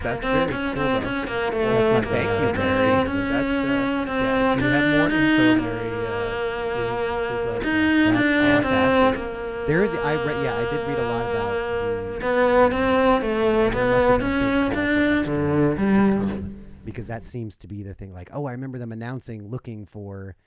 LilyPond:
\new Staff \with { instrumentName = "cello" } { \time 4/4 \tempo 4 = 118 ais8 c'8 cis'8 c'8 cis'8 ais8 a4 | ais4 c'4 cis'2 | c'4 d'4 dis'4 ais4~ | ais2. dis'4 |
d'4 c'4 ais2~ | ais1 | b4 c'4 a4 b4 | cis'4 d'4 d4 g4 | }